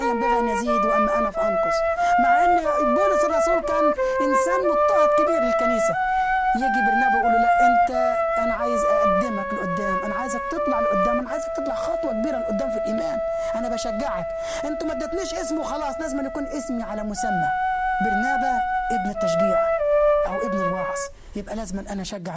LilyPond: \new Staff \with { instrumentName = "flute" } { \time 4/4 \tempo 4 = 91 ais'4 d''4 e''4 f''4 | d''4 e''8 d''8 c''4 d''4 | e''4 fis''4 g''4 f''4 | e''4 d''4 cis''2 |
d''4 e''2.~ | e''1~ | e''2 fis''2~ | fis''4 e''4 d''8. cis''4~ cis''16 | }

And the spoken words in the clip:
ينبغي أن يزيد وأما أنا فأنقص مع أن بولس الرسول كان إنسان مضطهد كبير للكنيسة. يجي برنابا يقول له لا أنت أنا عايز أقدمك لقدام أنا عايزك تطلع لقدام أنا عايزك تطلع خطوة كبيرة لقدام في الإيمان. أنا بشجعك. أنتوا ما ادتنيش اسمه خلاص لازم يكون اسمي على مسمى. برنابا ابن التشجيع أو ابن الوعظ يبقى لازم أنا أشجع